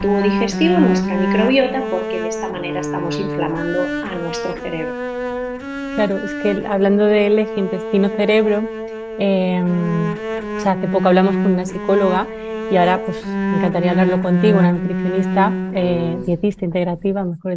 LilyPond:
\new Staff \with { instrumentName = "cello" } { \time 4/4 \tempo 4 = 118 g4 fis4 g4 a4~ | a4 d2 d'4 | ais4 b2 cis'4 | d'4 a2.~ |
a2. gis4 | a8 gis8 fis2 gis4 | a2 g4 fis4 | f4 fis2 b,4 | }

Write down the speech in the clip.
tubo digestivo, nuestra microbiota, porque de esta manera estamos inflamando a nuestro cerebro. Claro, es que hablando del eje intestino-cerebro, em, o sea, hace poco hablamos con una psicóloga y ahora pues me encantaría hablarlo contigo, una nutricionista, eh, dietista integrativa, mejor